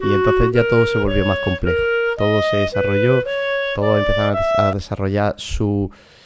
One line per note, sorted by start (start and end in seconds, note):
0.00 0.53 F#4
0.53 1.07 A#4
1.07 1.61 C#5
1.63 2.17 A#4
2.17 2.71 D#5
2.71 3.25 B4
3.25 3.79 C#5
3.80 4.32 D5
4.32 4.73 E5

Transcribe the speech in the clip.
Y entonces ya todo se volvió más complejo. Todo se desarrolló, todos empezaron a desarrollar su